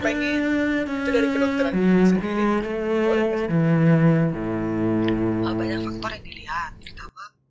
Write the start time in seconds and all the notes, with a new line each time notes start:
0.00 D4
0.87 C#4
1.72 F#3
2.21 G#3
2.62 A3
3.49 E3
4.32 A2